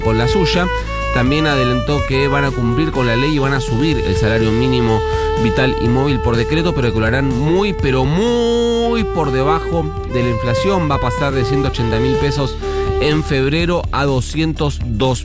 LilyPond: \new Staff \with { instrumentName = "violin" } { \time 4/4 \tempo 4 = 143 a'4. b'8 cis''4 d''4~ | d''8 cis''8 b'4 fis'4 b'4 | a'1~ | a'1~ |
a'1~ | a'4 g'2. | c''2 b'4 g'4 | a'2 g'2 | }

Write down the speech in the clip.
con la suya. También adelantó que van a cumplir con la ley y van a subir el salario mínimo vital y móvil por decreto, pero que lo harán muy, pero muy por debajo de la inflación. Va a pasar de 180 mil pesos en febrero a 202